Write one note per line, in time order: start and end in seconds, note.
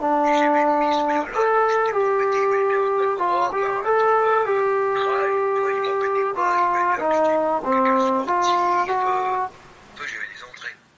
0.00 1.26 D4
1.34 1.92 A4
1.92 3.18 G4
3.18 3.50 F4
3.52 3.83 G4
3.84 4.45 A4
4.45 6.34 G4
6.35 6.98 F4
6.99 7.62 D#4
7.64 8.26 C4
8.26 8.87 F4
8.87 9.51 F#4